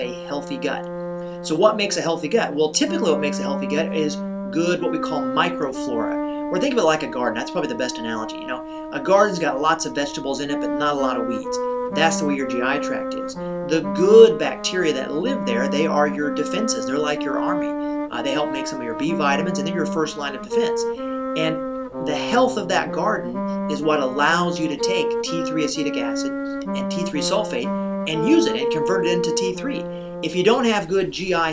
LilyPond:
\new Staff \with { instrumentName = "bassoon" } { \time 4/4 \tempo 4 = 63 f2. g4~ | g4 c'4 d'4 dis'4~ | dis'2. d'8 c'8 | b8 g8 c'4 f8 g8 gis4 |
g4 c'4 d'4 dis'4 | g4 gis8 ais8 c'4 c4 | f8 g8 gis8 f8 ais8 c'8 cis'4 | g8 f8 g8 a8 ais4 f4 | }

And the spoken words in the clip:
a healthy gut. So, what makes a healthy gut? Well, typically, what makes a healthy gut is good, what we call microflora. Or think of it like a garden. That's probably the best analogy. You know, a garden's got lots of vegetables in it, but not a lot of weeds. That's the way your GI tract is. The good bacteria that live there, they are your defenses. They're like your army. Uh, they help make some of your B vitamins, and they're your first line of defense. And the health of that garden is what allows you to take T3 acetic acid and T3 sulfate and use it and convert it into T3. If you don't have good GI